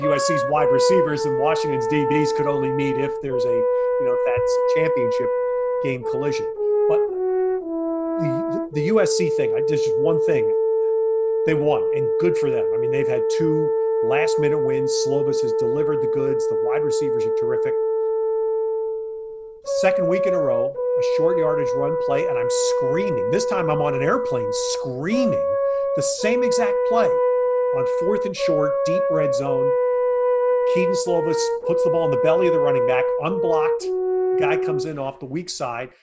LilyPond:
\new Staff \with { instrumentName = "horn" } { \time 4/4 \tempo 4 = 55 cis''8 b'8 a'2 b'4~ | b'4. a'8 gis'8 fis'8 e'4 | a'1~ | a'1~ |
a'2 cis''4 b'4~ | b'2. cis''4 | b'2 cis''4 b'4~ | b'8 ais'8 b'4. ais'8 fis'4 | }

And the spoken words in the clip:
USC's wide receivers and Washington's DBs could only meet if there's a, you know, if that's a championship game collision. But the the, USC thing, I just one thing. They won, and good for them. I mean, they've had two last minute wins. Slovis has delivered the goods. The wide receivers are terrific second week in a row, a short yardage run play, and I'm screaming. This time I'm on an airplane screaming the same exact play on fourth and short, deep red zone. Kedon Slovis puts the ball in the belly of the running back, unblocked. Guy comes in off the weak side